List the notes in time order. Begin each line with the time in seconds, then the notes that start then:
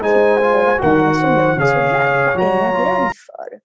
0.00 G#3 D#4 C5 G#5
0.41 F4
0.77 D#3 F#4 A#4 F#5
1.20 C5
1.56 C#3 G#4 C#5 F5
2.34 F#3 F#4 A#5
2.73 F4